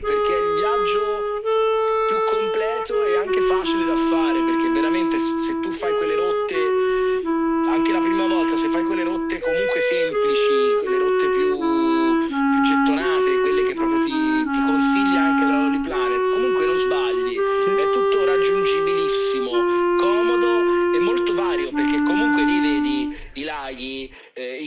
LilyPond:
\new Staff \with { instrumentName = "clarinet" } { \time 4/4 \tempo 4 = 83 gis'2 a'2 | gis'8 fis'8 e'2. | gis'4 fis'4 e'2~ | e'4 b'4 gis'4 fis'4 |
e'4 cis'4 fis'4 e'8 dis'8 | cis'2 fis'2 | g'2. f'4~ | f'2 d'2 | }